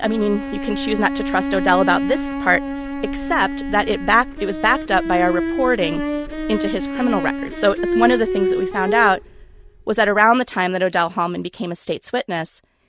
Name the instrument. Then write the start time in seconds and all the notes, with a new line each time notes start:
viola
0.00 C#4
4.37 D#4
4.89 E4
5.79 D4
6.30 D#4
6.77 C#4
7.51 D#4
7.76 F4
8.22 F#4
8.71 G#4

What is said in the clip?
I mean, you can choose not to trust Odell about this part, except that it back it was backed up by our reporting into his criminal record. So one of the things that we found out was that around the time that Odell Hallman became a state's witness